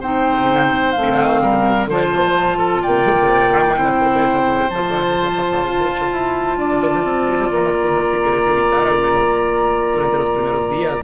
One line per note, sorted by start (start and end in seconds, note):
0.00 0.95 C4
0.00 0.96 D#4
0.00 1.41 C5
0.00 0.91 G5
0.91 1.42 A3
0.91 1.90 C4
0.91 1.85 F5
1.42 1.88 G3
1.42 1.89 A#4
1.88 2.82 F3
1.88 3.75 F4
1.88 2.58 C5
1.88 2.82 A5
2.58 2.81 A4
2.81 3.76 A#3
2.81 3.75 D5
2.81 4.70 G5
3.75 4.70 C4
3.75 4.69 E4
3.75 6.58 C5
4.70 5.62 F3
4.70 11.02 F4
4.70 7.51 A5
5.62 6.09 F4
6.12 6.57 E4
6.57 7.03 D4
6.57 11.02 D5
7.03 7.50 C4
7.50 11.01 A#3
7.50 11.02 A#5